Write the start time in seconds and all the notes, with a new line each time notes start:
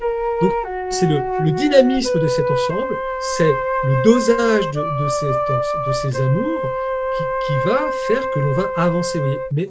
0.00 A#4
0.64 F#4
2.03 B4
2.69 C5
4.74 D5
6.13 C5